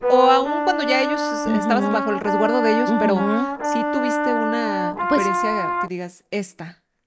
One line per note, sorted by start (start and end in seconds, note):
0.02 0.44 B3
0.44 1.78 D4
1.78 2.23 C#4
2.25 3.14 D4
3.14 3.59 C#4
3.60 4.95 D4
4.97 5.88 F4